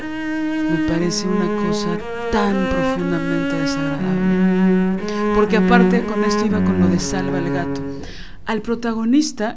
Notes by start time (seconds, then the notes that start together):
0.00 D#4
1.00 G#3
2.00 A#3
2.50 C4
2.99 C#4
3.98 F#3
5.00 G#3
5.48 F#3
6.02 G#3
6.49 F#2
7.00 C#3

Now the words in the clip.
me parece una cosa tan profundamente desagradable. Porque aparte con esto iba con lo de Salva el gato. Al protagonista